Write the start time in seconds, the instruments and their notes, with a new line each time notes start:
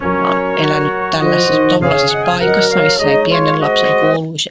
0.00 tuba F#3, trombone C#4, horn A#4, trumpet C#5
0.60 trombone F#4
1.19 tuba F3, horn C5, trumpet D#5
1.48 tuba D#3
1.79 tuba C#3, trombone G#4, horn C#5, trumpet F5
2.09 horn D#5, trumpet F#5
2.24 horn F5, trumpet G#5
2.39 tuba F#3, trombone A#4, horn D#5, trumpet F#5
2.69 horn C#5, trumpet F5
2.98 tuba G#3, trombone D#4, trumpet D#5
3.30 trombone F4, trumpet C#5
3.60 trombone F#4, horn C5, trumpet D#5